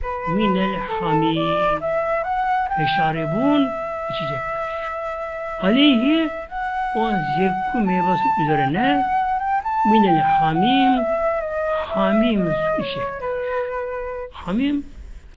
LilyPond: \new Staff \with { instrumentName = "flute" } { \time 4/4 \tempo 4 = 134 b'2 a'4 d''4 | e''4 fis''4 g''4 e''4~ | e''1~ | e''2~ e''8 fis''4.~ |
fis''4. a''4. g''8 fis''8~ | fis''4 g''8 a''4 g''4 fis''8~ | fis''8 e''4 dis''4 e''4 dis''8~ | dis''8 cis''4 b'2~ b'8 | }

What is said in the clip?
minel hamim. Feşaribun içecekler. Aleyhi o zekku meyvesinin üzerine minel hamim hamim su içecekler. Hamim